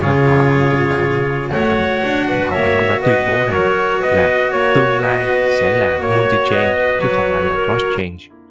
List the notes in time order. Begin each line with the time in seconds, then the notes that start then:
0.00 C#3 F4 G#4 C#5
1.51 A3 F#4 C#5 F#5
2.03 D4
2.28 B4
2.50 A#3 C#5 E5
3.02 B3 B4 D#5
3.49 F#3 A#4 C#5
3.99 B3 B4 D#5
4.51 A#3 C#5
5.01 B3 B4 D#5
5.99 A#3 C#5
6.49 B3 D#5
6.76 B4
6.99 F#3 C#5
7.53 A#4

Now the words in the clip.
thôi họ anh cũng đã tạo ra một cái mẫu anh cũng đã tuyên bố rằng là tương lai sẽ là multi change chứ không phải là cross change